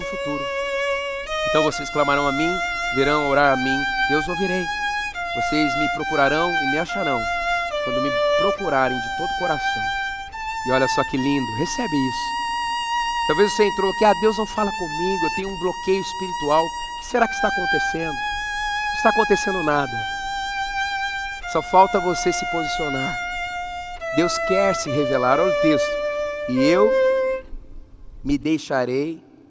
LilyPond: \new Staff \with { instrumentName = "violin" } { \time 4/4 \tempo 4 = 70 cis''4. dis''8 f''2 | g''4 gis''4 f''4 g''4 | f''4 d''4 g''2 | a''4 ais''2.~ |
ais''4 a''4 ais''2 | g''4 gis''2 g''4~ | g''4 f''2. | e''4 d''2 c''4 | }